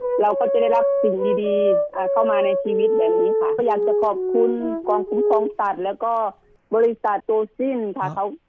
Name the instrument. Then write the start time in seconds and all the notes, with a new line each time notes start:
horn
0.00 B4
0.25 C#5
1.17 B4
1.43 D5
1.92 C#5
2.64 A4
3.61 G#4
4.11 F#4
4.59 E4
4.83 F#4
5.06 G#4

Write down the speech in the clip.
เราก็จะได้รับสิ่งดีๆอ่าเข้ามาในชีวิตแบบนี้ค่ะ ก็อยากจะขอบคุณกองคุ้มครองสัตว์ แล้วก็บริษัทโตซินค่ะเขา